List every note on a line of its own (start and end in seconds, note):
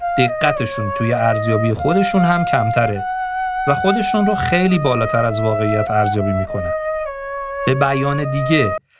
0.00 0.28 F5
0.28 0.56 D#5
0.56 1.12 C#5
1.12 1.71 D#5
1.77 2.93 F5
2.93 4.68 F#5
4.68 5.27 D#5
5.28 5.86 E5
5.86 6.15 F#5
6.17 6.46 E5
6.46 7.05 D#5
7.05 8.22 C#5
8.22 8.78 D#5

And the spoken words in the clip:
دقتشون توی ارزیابی خودشون هم کمتره و خودشون رو خیلی بالاتر از واقعیت ارزیابی می‌کنن. به بیان دیگه،